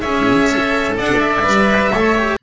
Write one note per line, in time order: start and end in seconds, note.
0.00 0.98 C#4
0.00 0.49 G#4
0.00 0.95 C#5
0.00 0.94 E5
0.49 1.43 A4
0.96 1.45 D4
0.96 1.91 D5
0.96 1.19 F#5
1.19 2.37 E5
1.43 1.93 G3
1.43 1.90 B4
1.92 2.37 A3
1.92 2.16 A4
1.92 2.37 C#5
2.17 2.37 G4